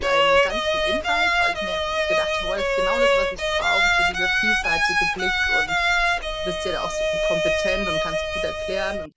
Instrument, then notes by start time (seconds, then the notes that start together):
violin
0.01 C#5
0.49 D#5
1.04 F5
1.54 D#5
2.57 C#5
3.38 D#5
3.61 F5
4.13 F#5
4.63 G#5
5.18 F#5
5.67 F5
6.21 D#5